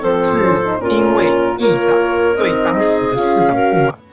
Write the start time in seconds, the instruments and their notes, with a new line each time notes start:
0.00 bassoon F3, horn C4, clarinet A4, flute C5
0.39 horn C#4
0.64 horn D#4
0.78 bassoon A#2, horn C#4, clarinet F4, flute A#4
1.57 bassoon A#3, horn F4, clarinet A#4, flute C#5
2.35 bassoon C4, horn D#4, flute D#5
2.76 clarinet G#4
3.13 bassoon C#4, horn F4, flute F5
3.53 horn F#4, clarinet A#4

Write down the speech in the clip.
是因为议长对当时的市长不满。